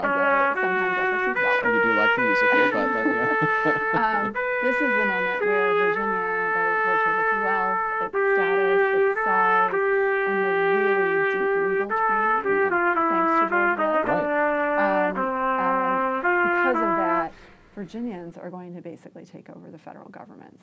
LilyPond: \new Staff \with { instrumentName = "trumpet" } { \time 4/4 \tempo 4 = 111 cis'4 fis'4. b'8 ais'4 | b'4 a'2. | b'2 gis'4 a'4~ | a'2. g'4~ |
g'4 a'4 g'2~ | g'2 a'4 g'8 f'8 | e'4 f'8 dis'8 d'2 | c'2 f'4 e'4 | }